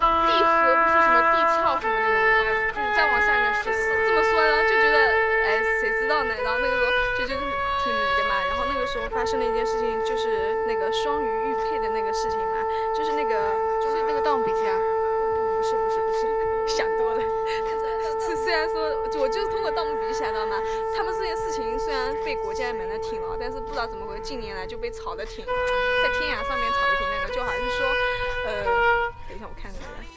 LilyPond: \new Staff \with { instrumentName = "oboe" } { \time 4/4 \tempo 4 = 66 e'2 a'4 gis'4 | a'2. b'4 | cis''2 a'2~ | a'1~ |
a'1~ | a'1~ | a'1 | b'4 cis''4 b'4. ais'8 | }